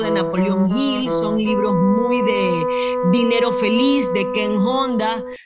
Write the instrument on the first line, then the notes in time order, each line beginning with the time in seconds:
bassoon
0.00 E3
0.34 F#3
0.68 G#3
1.03 E3
1.44 B3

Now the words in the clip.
de Napoleón Hill, son libros muy de dinero feliz de Ken Honda,